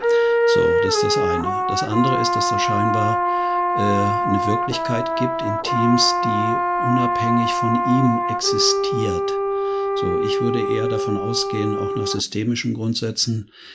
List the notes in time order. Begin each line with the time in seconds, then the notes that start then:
0.00 A#4
0.93 G#4
1.42 F#4
1.89 F4
4.70 E4
5.65 F4
8.43 G4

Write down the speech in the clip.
So, das ist das eine. Das andere ist, dass da scheinbar äh, eine Wirklichkeit gibt in Teams, die unabhängig von ihm existiert. So, ich würde eher davon ausgehen, auch nach systemischen Grundsätzen,